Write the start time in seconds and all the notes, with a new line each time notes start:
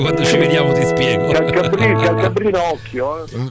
0.00 E3 B3 G#4 E5
1.75 A2 A3 E4 C#5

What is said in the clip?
quando ci vediamo ti spiego. Calcabrino occhio. Eh.